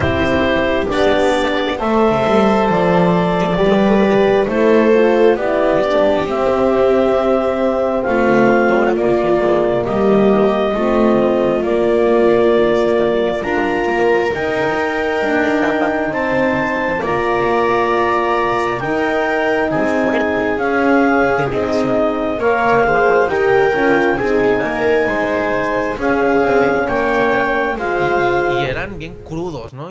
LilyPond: <<
  \new Staff \with { instrumentName = "clarinet" } { \time 4/4 \tempo 4 = 67 c''4 d''4 e''4 d''4~ | d''4 c''4 d''4 e''4~ | e''4 f''4 d''4 dis''4~ | dis''4 d''2 ais''4 |
g''2 a''4 ais''4~ | ais''4 g''4 gis''4 f''4 | dis''4 f''4 g''4 gis''4~ | gis''4 f''4 g''4 f''4 | }
  \new Staff \with { instrumentName = "viola" } { \time 4/4 g'2 c''2 | b'4 a'4 g'2~ | g'4 f'2 g'4 | f'2. ais'4~ |
ais'2 c''4 d''4~ | d''4 ais'4 gis'2~ | gis'4 cis''8 c''8 ais'4 gis'8 ais'8 | c''4 gis'4 cis''4 c''4 | }
  \new Staff \with { instrumentName = "horn" } { \time 4/4 e'4 d'4 a'2 | g'4 e'8 f'8 e'8 d'8 c'4~ | c'2 ais2 | c'4 ais2 f'4 |
dis'2. f'4~ | f'4 dis'2 cis'4 | dis'4 ais'8 gis'8 g'8 f'8 dis'4~ | dis'4 cis'2 f'4 | }
  \new Staff \with { instrumentName = "double bass" } { \time 4/4 c'4 b4 a8 g8 f4 | g4 a4 b4 c'4~ | c'4 a4 ais8 gis8 g4 | a4 ais2 d'8 ais8 |
dis'4 d'4 c'4 ais4~ | ais4 dis'4 c'4 cis'4 | c'4 ais4 dis'8 cis'8 c'8 ais8 | gis4 cis'8 c'8 ais4 gis4 | }
>>